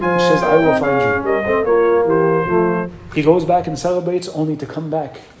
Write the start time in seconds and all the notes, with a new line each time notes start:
0.00 F3 F4 C5 G#5
0.41 A#3 C#5 G5
0.62 C4 D#4 D#5
0.81 C#4 G#4 F5
1.23 G3 A#4 D#5
1.44 A3 C4 C5
1.64 A#3 F4 C#5
2.04 E3 G4 C5
2.45 F3 A3 F4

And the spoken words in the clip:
And she says, I will find you. He goes back and celebrates only to come back